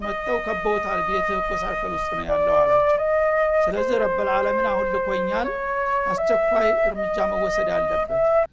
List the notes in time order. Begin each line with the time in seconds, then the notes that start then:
0.00 D#5
2.27 D5
2.97 D#5
3.75 C5
5.43 C#5
6.17 E5
6.94 D#5
8.08 E5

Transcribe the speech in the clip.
መጥተው ከበውታል። ቤትህ እኮ ሳርከል ውስጥ ነው ያለው አላቸው። ስለዚህ ረበልዓለሚን አሁን ልኮኛል አስቸኳይ እርምጃ መወሰድ አለበት።